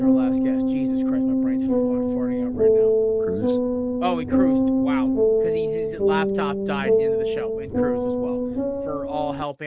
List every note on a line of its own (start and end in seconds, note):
0.00 1.69 C4
1.69 2.54 B3
2.57 3.41 A3
3.41 4.27 B3
4.31 5.15 C4
5.15 5.98 A3
5.98 6.84 G3
6.84 7.69 A3
7.74 8.55 B3
8.55 9.41 C#4